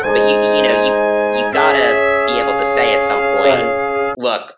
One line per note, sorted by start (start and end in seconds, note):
0.00 1.52 G#3
0.00 1.50 C5
0.00 1.53 G#5
0.06 1.54 D#4
1.51 4.14 C#4
1.51 4.15 G#4
1.51 4.13 C#5
1.51 2.28 E5
2.28 4.15 F5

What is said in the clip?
But you you know, you you gotta be able to say at some point, right. Look,